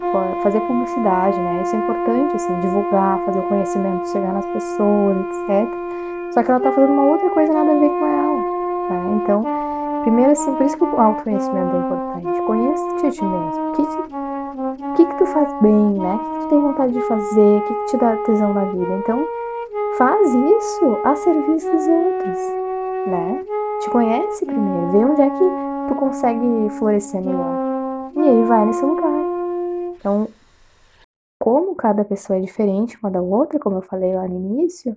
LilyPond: \new Staff \with { instrumentName = "saxophone" } { \time 4/4 \tempo 4 = 64 f'1~ | f'2. g'4 | f'2 d'4 dis'8 d'8 | c'4 f'4 dis'4 cis'8 c'16 cis'16~ |
cis'4 dis'4 gis'2 | ais'4 gis'2 fis'4~ | fis'4 gis'4 cis'2~ | cis'4 c'4 f'2 | }